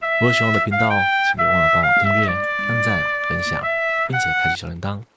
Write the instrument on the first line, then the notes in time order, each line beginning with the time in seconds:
trumpet
0.01 E5
0.71 F5
0.90 G5
1.37 E5
1.82 F5
2.05 E5
2.28 D5
3.62 E5
4.12 F#5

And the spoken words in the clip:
如果喜欢我的频道，请别忘了帮我订阅、按赞、分享，并且开启小铃铛，